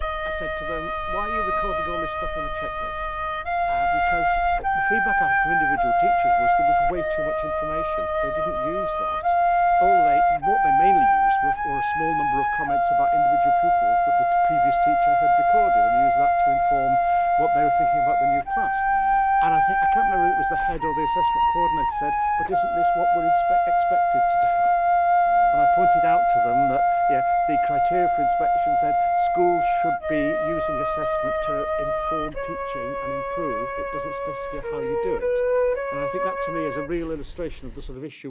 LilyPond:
\new Staff \with { instrumentName = "flute" } { \time 4/4 \tempo 4 = 52 dis''2. f''4 | g''4 f''4 dis''2 | f''4 g''4 gis''4 f''4~ | f''1 |
g''2 ais''4 gis''8 f''8~ | f''1~ | f''2 dis''2 | cis''2 ais'8 b'8 cis''4 | }